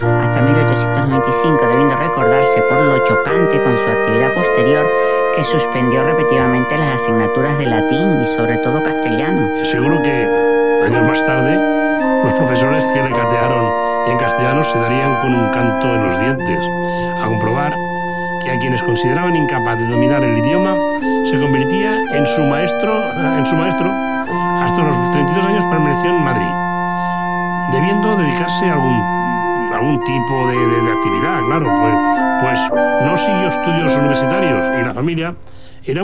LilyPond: <<
  \new Staff \with { instrumentName = "trumpet" } { \time 4/4 \tempo 4 = 55 ais'4 d''4 f''4 dis''4~ | dis''4 d''2 g''4~ | g''4 gis''4 g''4 a''4 | ais''4 g''2 a''4~ |
a''2~ a''16 ais''4 a''8.~ | a''16 g''2 a''4.~ a''16~ | a''2.~ a''8 ais''8 | c'''4 ais''8 a''8 g''2 | }
  \new Staff \with { instrumentName = "horn" } { \time 4/4 f'4 ais'4 c''4 ais'4 | c''4 ais'2.~ | ais'2. c''4 | d''2 c''2~ |
c''2~ c''16 d''4 a'8.~ | a'16 d''4 c''2~ c''8.~ | c''1~ | c''4 f''4 d''4 c''4 | }
  \new Staff \with { instrumentName = "trombone" } { \time 4/4 d'4 f'2 g'4 | f'2. dis'4~ | dis'4 ais4 dis'2 | f'2 e'4 f'4~ |
f'1~ | f'4~ f'16 e'4 f'4.~ f'16~ | f'1 | g'4 f'8 e'8 d'4 e'4 | }
  \new Staff \with { instrumentName = "tuba" } { \time 4/4 ais,4 ais4 a4 g4 | a4 ais2 dis'4~ | dis'4 d'4 dis'8 d'8 c'4 | ais2 c'4 f4~ |
f4~ f16 f'4 d'4 c'8.~ | c'16 ais4 c'4 f4.~ f16~ | f2. f'4 | e'4 d'8 c'8 b4 c'4 | }
>>